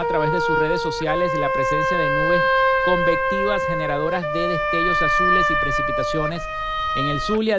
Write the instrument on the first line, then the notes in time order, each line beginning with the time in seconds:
oboe
0.00 A#4
1.05 C5
4.21 D5
6.34 D#5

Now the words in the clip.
a través de sus redes sociales la presencia de nubes convectivas generadoras de destellos azules y precipitaciones en el Zulia,